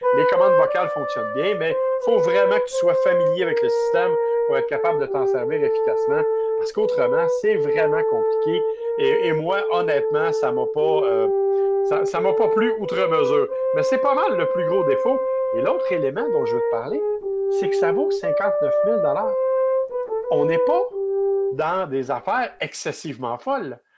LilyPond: \new Staff \with { instrumentName = "horn" } { \time 4/4 \tempo 4 = 89 b'8 c''8 d''4. c''8 b'4 | c''4 ais'2 a'8 g'8 | a'2 b'4 a'4~ | a'4 ais'4 a'2 |
g'2 a'4 b'4 | c''1 | ais'4 gis'8 g'4. d''4~ | d''8 c''4 b'16 a'16 b'4 g'4 | }